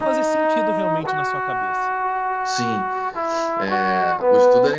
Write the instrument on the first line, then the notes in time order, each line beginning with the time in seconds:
trombone
0.00 D#4
1.06 F#4
3.14 E4
3.69 F#4
4.20 B3